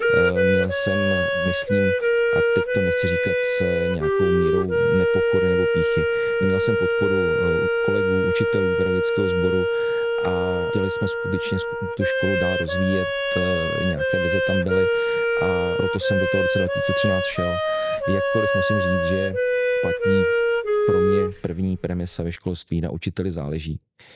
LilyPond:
\new Staff \with { instrumentName = "clarinet" } { \time 4/4 \tempo 4 = 90 ais'8 b'8 cis''4. b'8 ais'4 | b'2 g'4 ais'4~ | ais'1~ | ais'1~ |
ais'2 c''4 cis''4~ | cis''4 c''4 ais'2 | c''4 cis''4 dis''4 cis''4~ | cis''4 b'4 ais'4 gis'4 | }